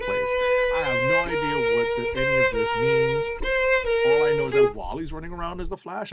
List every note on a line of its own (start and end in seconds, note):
0.00 0.83 B4
0.83 1.26 C5
1.28 2.14 A#4
2.15 2.52 C5
2.52 3.38 A#4
3.43 3.84 C5
3.84 4.48 A#4
4.51 4.73 G#4